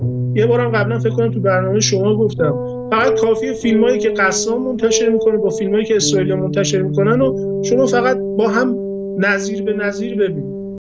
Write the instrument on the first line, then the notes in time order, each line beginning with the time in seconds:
tuba
0.00 B2
2.37 B3
3.00 A3
3.62 G#3
4.79 A3
5.98 D3
7.20 G3